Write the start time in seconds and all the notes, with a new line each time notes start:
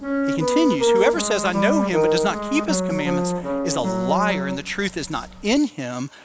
0.00 C#4
0.38 B3
0.79 A#3
1.14 G#3
1.52 G3
1.91 D#3
2.29 G#3
2.67 F#3
3.03 F3
3.42 C#3
3.83 F#3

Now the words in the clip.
He continues, Whoever says, I know him, but does not keep his commandments is a liar, and the truth is not in him.